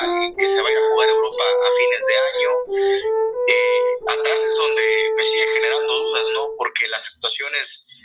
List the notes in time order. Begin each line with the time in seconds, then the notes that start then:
0.01 F4
0.37 G4
0.65 A4
1.32 B4
1.99 C5
2.32 B4
2.67 G4
3.00 A4
3.32 B4
4.01 A4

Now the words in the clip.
en que se va a ir a jugar Europa a fines de año eh, atrás es donde me sigue generando dudas, ¿no? Porque las actuaciones